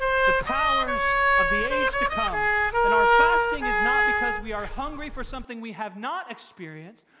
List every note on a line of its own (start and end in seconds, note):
0.00 0.42 C5
0.46 0.86 D#5
0.86 1.70 C#5
1.70 1.91 C5
1.92 2.09 C#5
2.09 2.30 D#5
2.32 2.73 G#4
2.73 3.56 A#4
3.61 4.45 G#4